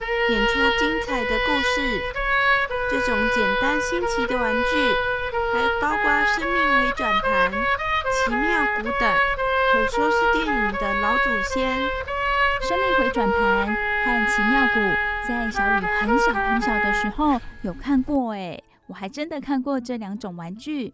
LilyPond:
\new Staff \with { instrumentName = "oboe" } { \time 4/4 \tempo 4 = 112 ais'2 b'2 | cis''4 b'2~ b'8 ais'8 | b'2 ais'4 gis'4 | cis''4 dis''8 c''8 cis''8 dis''8 c''8 gis'8~ |
gis'8 cis''4 c''4 ais'4 gis'8 | cis''4. c''4 cis''4 c''8~ | c''8 ais'4 gis'2~ gis'8~ | gis'4 g'8 gis'8 ais'8 g'8 gis'4 | }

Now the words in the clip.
演出精彩的故事。这种简单新奇的玩具。还包括生命回转盘、奇妙谷等，可说是电影的老祖先。生命回转盘和奇妙谷，在小雨很小很小的时候有看过，诶，我还真的看过这两种玩具。